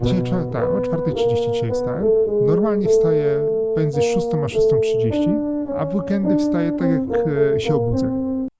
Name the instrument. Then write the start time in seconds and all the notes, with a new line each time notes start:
tuba
0.00 B2
0.57 B3
1.15 A#3
1.69 B3
2.01 A3
2.26 G#3
2.84 A3
3.93 A#3
4.53 A3
5.09 D4
5.65 C#4
6.24 D4
6.78 C4
7.10 A#3
7.34 A3
7.65 A#3
7.92 C4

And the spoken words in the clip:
tak? Dzisiaj, tak, o 4.30 dzisiaj wstałem. Normalnie wstaję między 6 a 6.30, a w weekendy wstaję tak, jak e, się obudzę.